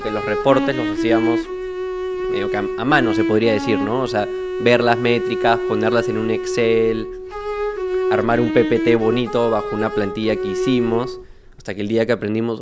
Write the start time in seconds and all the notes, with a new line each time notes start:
0.00 G#4
0.47 C#4
0.71 D#4
0.95 E4
1.45 F#4
2.89 E4
3.43 C#4
3.88 F#4
7.31 G#4
7.76 F#4
8.29 D#4
8.75 E4
9.00 F#4
9.25 G#4
10.23 F#4